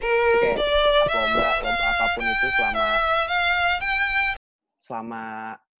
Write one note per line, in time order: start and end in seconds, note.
0.01 0.56 A#4
0.56 1.08 D5
1.08 1.62 E5
1.63 2.18 F5
2.19 2.73 G5
2.73 3.27 E5
3.27 3.80 F5
3.80 4.35 G5